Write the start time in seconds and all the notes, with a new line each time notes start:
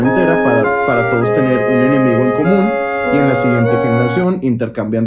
0.00 C4 D#4 G#4 G#5
0.61 C#4 F4 F5
0.91 G4 A#4
1.20 G#3 G#4 C5 D#5
2.42 C#4 C#5 F5
3.04 B3
3.61 A#3 C#4 F#5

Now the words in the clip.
entera para, para todos tener un enemigo en común y en la siguiente generación intercambian